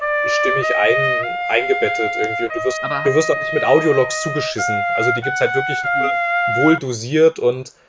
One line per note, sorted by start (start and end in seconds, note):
0.00 0.62 D5
0.62 1.22 D#5
1.22 2.49 F5
2.49 4.54 D#5
4.57 5.20 F5
5.21 5.84 F#5
5.84 6.78 F5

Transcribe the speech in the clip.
stimmig ein, eingebettet irgendwie. Und du wirst, aber du wirst auch nicht mit Audiologs zugeschissen. Also die gibt es halt wirklich nur wohl dosiert und